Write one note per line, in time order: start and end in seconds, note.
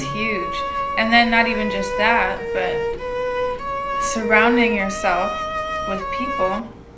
0.00 1.19 C#5
1.19 2.37 B4
2.37 2.97 A#4
2.97 3.57 B4
3.58 4.18 C#5
4.19 4.79 A#4
4.79 5.99 D#5
5.99 6.59 C#5